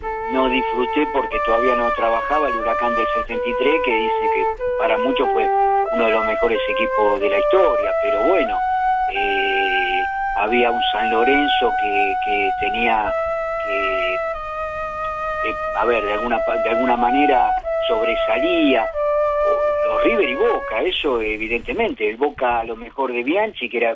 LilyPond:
\new Staff \with { instrumentName = "flute" } { \time 4/4 \tempo 4 = 92 a'2 d''4 cis''4 | d''4 b'4 a'4 b'4 | g'4 e''4 c''4 d''4 | e''4 fis''4 g''2 |
fis''1 | e''2 dis''2~ | dis''4 e''4 fis''4 e''4~ | e''4 d''2 cis''4 | }